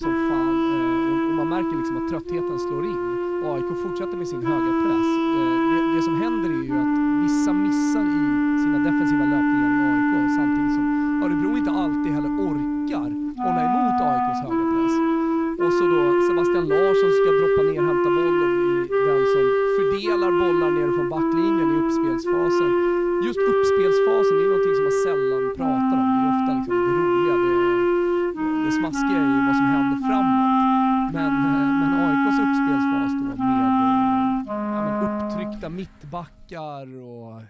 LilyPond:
\new Staff \with { instrumentName = "clarinet" } { \time 4/4 \tempo 4 = 54 e'2 f'2 | e'2 d'2~ | d'1 | b4 e'4 f'4 g'4 |
f'4 g'4 f'4 e'4 | f'4 g'2 c'4 | f'4. dis'8 cis'4 c'4 | cis'2 c'4 gis4 | }